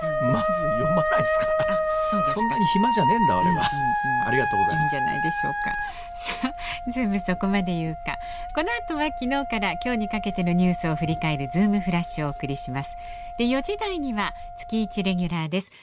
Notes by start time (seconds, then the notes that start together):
0.00 D#5
2.37 A#5
3.55 G#5
5.88 F5